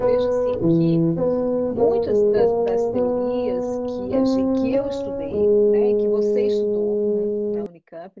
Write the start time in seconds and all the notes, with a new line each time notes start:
0.00 B3
0.61 E3
1.16 B3
1.77 A#3
2.07 G#3
2.37 A#3
2.93 B3
4.11 C4
4.71 C#4
5.32 G#3